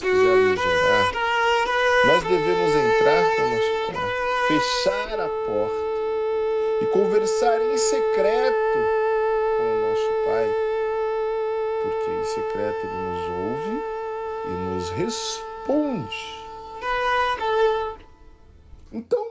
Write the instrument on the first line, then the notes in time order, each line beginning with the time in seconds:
violin
0.02 F#4
0.56 B4
1.12 A#4
1.65 B4
2.23 A4
3.94 B4
5.10 A4
16.81 B4
17.39 A4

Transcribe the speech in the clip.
quisermos orar, nós devemos entrar no nosso quarto, fechar a porta e conversar em secreto com o nosso Pai, porque em secreto ele nos ouve e nos responde. Então